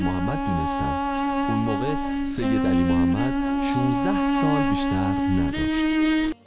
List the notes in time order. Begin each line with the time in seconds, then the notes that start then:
0.00 C#4
2.40 C4
3.16 C#4
5.53 D#4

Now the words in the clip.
محمد دونستن. اون موقع سید علی محمد 16 سال بیشتر نداشت.